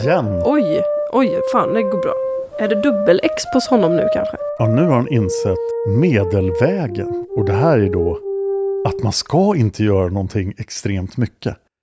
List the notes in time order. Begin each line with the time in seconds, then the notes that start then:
0.00 C5
0.23 D5
1.13 C5
2.51 D5
3.20 D#5
3.43 F5
3.65 D#5
4.36 D5
4.57 D#5
5.03 A#4
6.18 A4
6.36 A#4
6.86 F4
7.28 G4
7.77 G#4
8.20 G4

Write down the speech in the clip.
igen. Oj, oj, fan det går bra. Är det dubbel-X på honom nu kanske? Ja, nu har han insett medelvägen. Och det här är då att man ska inte göra någonting extremt mycket.